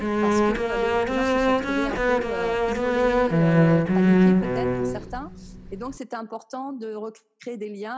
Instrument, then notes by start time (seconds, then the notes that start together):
cello
0.00 G#3
0.56 A#3
1.07 C4
1.63 C#4
1.96 B3
2.21 A#3
2.75 B3
3.30 E3
3.88 F#3
4.41 B2